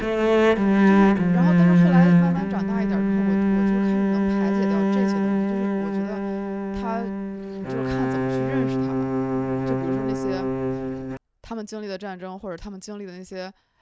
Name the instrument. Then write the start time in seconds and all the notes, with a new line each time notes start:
cello
0.00 A3
0.56 G3
1.18 F3
2.36 G3
7.64 C3